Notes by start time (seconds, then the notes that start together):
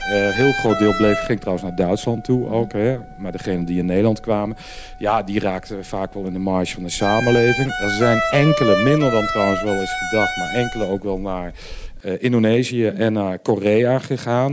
0.00 G5
0.69 E5
1.33 F#5
6.99 G5
7.68 F#5
8.00 E5
8.32 D5
9.00 E5
9.66 F#5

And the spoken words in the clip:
heel groot deel bleef, ging trouwens naar Duitsland toe ook. Hè. Maar degenen die in Nederland kwamen, ja, die raakten vaak wel in de marge van de samenleving. Er zijn enkele, minder dan trouwens wel eens gedacht, maar enkele ook wel naar uh, Indonesië en naar Korea gegaan.